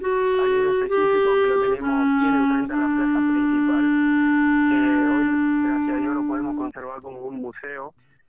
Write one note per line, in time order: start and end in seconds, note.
0.00 0.88 F#4
0.88 1.77 G4
1.78 2.67 C#4
2.68 6.71 D4